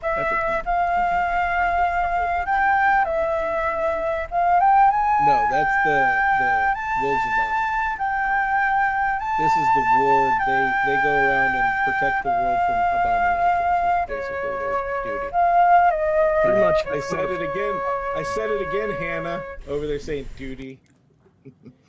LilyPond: \new Staff \with { instrumentName = "flute" } { \time 4/4 \tempo 4 = 98 e''4 f''2. | g''4 e''2 f''8 g''8 | gis''4 g''2 a''4~ | a''4 g''2 a''4~ |
a''4 g''2. | f''2. cis''4~ | cis''4 f''4 dis''4. cis''8~ | cis''1 | }